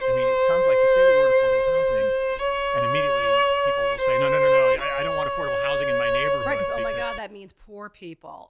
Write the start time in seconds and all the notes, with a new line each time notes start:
0.00 C5
2.39 C#5
3.98 C5
4.79 C#5